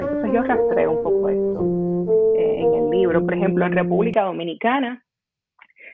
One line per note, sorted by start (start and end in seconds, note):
0.00 0.26 D4
0.26 0.52 C4
0.54 1.05 A#3
1.05 1.57 G3
1.58 2.06 F3
2.06 2.58 A3
2.60 3.10 A#3
3.10 4.13 F3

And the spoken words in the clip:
Entonces yo rastreo un poco esto eh, en el libro. Por ejemplo, en República Dominicana,